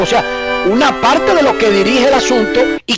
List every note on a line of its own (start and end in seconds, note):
0.00 0.68 B3
0.00 2.11 G4
0.00 0.72 D5
0.00 0.69 G5
0.68 1.37 C4
0.68 2.09 E5
0.75 1.39 C5
1.39 2.09 C#4
1.39 2.78 A4
2.12 2.78 D4
2.12 2.47 F#4
2.12 2.78 F#5
2.47 2.78 E4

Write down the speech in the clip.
o sea, una parte de lo que dirige el asunto y